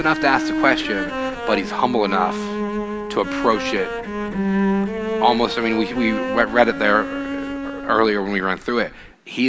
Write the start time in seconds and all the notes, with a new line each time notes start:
0.00 D#4
0.83 D4
1.09 C4
1.33 A#3
1.61 G#3
3.23 C#4
3.53 C4
3.76 A#3
4.05 G#3
4.34 G3
4.86 A3
5.38 A#3
5.95 C4
6.48 C#4